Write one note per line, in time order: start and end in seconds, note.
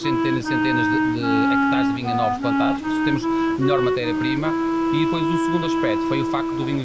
0.00 0.40 E4
0.41 1.18 D#4
1.18 1.98 C#4
2.01 2.38 B3
2.38 2.78 C#4
2.80 3.19 D#4
3.19 3.58 E4
3.58 3.98 F#4
3.99 4.39 D#4
4.40 6.80 E4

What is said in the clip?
centenas e centenas de, de, hectares de vinha novos plantados, por isso temos melhor matéria-prima. E depois o segundo aspecto foi o facto do vinho